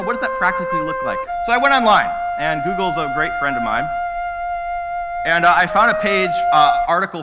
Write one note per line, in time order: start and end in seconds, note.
0.00 1.25 C5
1.26 5.63 F5
5.66 6.24 D#5
6.24 6.86 F5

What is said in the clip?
What does that practically look like? So I went online, and Google's a great friend of mine. And uh, I found a page uh, article